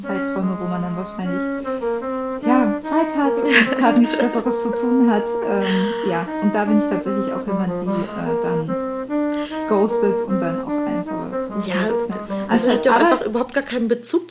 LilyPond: \new Staff \with { instrumentName = "bassoon" } { \time 4/4 \tempo 4 = 149 cis'4 gis2 cis'4 | c'8 ais8 c'4 d'4 dis'4 | ais4 c'8 d'8 dis'4 ais4~ | ais2.~ ais8 dis'8~ |
dis'8 d'4 c'4 g8 f8 g8 | gis8 ais4 c'4 d'4 dis'8~ | dis'8 ais4 c'4 d'4 dis'8 | c'8 gis8 f8 ais8 gis8 g8 f8 dis8 | }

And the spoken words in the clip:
Zeiträume, wo man dann wahrscheinlich ja, Zeit hat und gerade nichts Besseres zu tun hat. Ähm, ja, und da bin ich tatsächlich auch jemand, die äh, dann ghostet und dann auch einfach. Ja, nichts, ne? also hat ja einfach überhaupt gar keinen Bezug